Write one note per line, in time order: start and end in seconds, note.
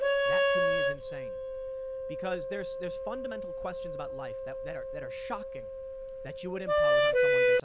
0.00 0.95 C#5
0.95 6.66 C5
6.66 7.13 D5
7.13 7.60 B4